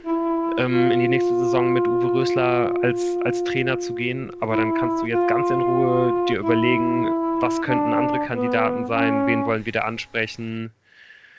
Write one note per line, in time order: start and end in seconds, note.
0.00 0.64 E4
0.64 4.46 F4
4.46 5.07 E4
5.07 6.35 F4
6.38 7.64 E4
7.64 8.28 D4
8.29 8.90 B3
8.90 9.54 C#4